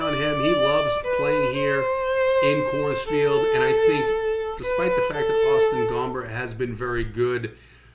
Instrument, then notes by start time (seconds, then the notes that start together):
violin
0.00 D5
1.03 B4
1.53 C5
3.05 A4
4.62 B4
5.12 A4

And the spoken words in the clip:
on him. He loves playing here in Coors Field, and I think, despite the fact that Austin Gomber has been very good